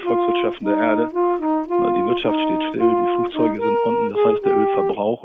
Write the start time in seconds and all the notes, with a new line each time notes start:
0.00 F4
0.60 D#4
1.12 F4
1.39 D#4
1.66 F4
2.21 D#4
2.75 F4
3.31 D#4
3.58 A#4
4.12 G#4
4.39 G4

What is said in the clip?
Volkswirtschaften der Erde. Die Wirtschaft steht still, die Flugzeuge sind unten. Das heißt, der Ölverbrauch